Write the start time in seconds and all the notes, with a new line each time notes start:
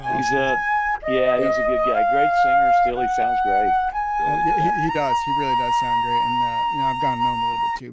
0.00 G#5
1.02 D#5
1.94 F5
2.94 F#5
3.92 G#5
4.87 A#5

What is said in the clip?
awesome. He's a yeah, yeah, he's a good guy. Great singer. Still, he sounds great. Uh, he, he does. He really does sound great, and uh, you know I've gotten to know him a little bit too.